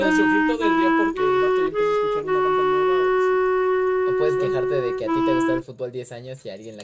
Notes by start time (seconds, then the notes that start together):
0.00 D#4
0.58 E4
1.13 F#4
1.71 G#4
2.24 F#4
5.04 E4